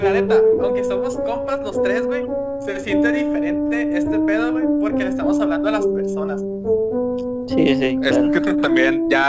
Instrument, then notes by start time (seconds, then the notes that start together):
tuba
0.00 G3
0.27 A3
0.58 B3
1.14 C#4
1.73 B3
2.27 C#4
2.89 D4
4.05 D#4
4.60 D4
4.91 C4
5.21 D4
5.77 G3
6.64 A3
6.91 B3
7.49 C4
8.09 D4
8.66 E4